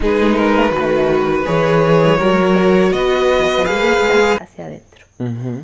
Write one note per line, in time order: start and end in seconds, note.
0.00 0.71 G#3
0.00 0.70 D#4
0.00 0.35 G#4
0.00 1.46 B4
0.35 0.72 A#4
0.70 1.44 D#3
0.70 1.43 F#4
0.70 2.17 B4
1.45 2.20 E3
1.45 2.18 G#4
1.45 2.92 C#5
2.17 2.91 F#3
2.17 3.65 F#4
2.17 2.90 A#4
2.91 3.64 B3
2.91 4.38 B4
2.91 3.65 D#5
3.65 4.00 A#3
3.65 4.38 G#4
3.65 4.38 F5
4.00 4.36 G#3